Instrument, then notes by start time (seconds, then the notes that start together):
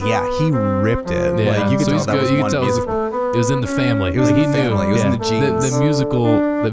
bassoon
0.00 B3
0.51 C4
1.04 F3
1.54 G3
2.05 C4
2.60 B3
2.85 A3
3.10 B3
3.63 C#4
4.15 D4
4.68 G3
5.18 A3
5.69 D3
6.22 D4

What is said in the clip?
yeah, he ripped it. Yeah. Like you could So tell that good. was You one tell it was- musical. it was in the family. It was Like, in he the knew. family. It was in the genes. The, musical, the